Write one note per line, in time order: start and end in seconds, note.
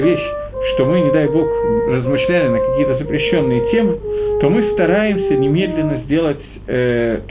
0.00 0.50 D5
0.52 1.23 C5
1.23 1.99 A#4
2.02 3.03 C5
3.03 4.00 A#4
4.00 5.01 G#4
5.05 5.54 G4
5.54 6.05 D#4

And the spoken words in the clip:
вещь, что мы, не дай бог, размышляли на какие-то запрещенные темы, то мы стараемся немедленно сделать э,